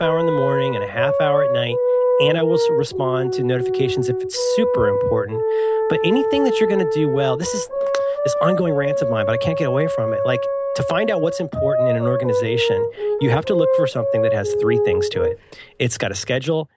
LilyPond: \new Staff \with { instrumentName = "horn" } { \time 4/4 \tempo 4 = 125 b'2 cis''4. b'8~ | b'4 ais'4 fis'2~ | fis'4 b'2 a'4~ | a'2.~ a'8 b'8 |
cis''4 d''4 cis''2~ | cis''1 | dis''4 cis''8 b'8 ais'4 gis'8 ais'8 | c''4 cis''4 gis'4. ais'8 | }